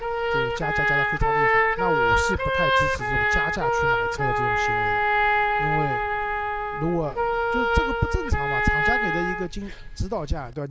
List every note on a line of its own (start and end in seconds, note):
0.00 0.59 A#4
0.60 1.19 G#4
1.20 1.77 A4
1.77 2.36 A#4
2.38 2.97 C5
2.99 3.59 G#4
3.60 4.18 A#4
4.18 7.15 G#4
7.15 8.32 A#4
8.32 9.50 G#4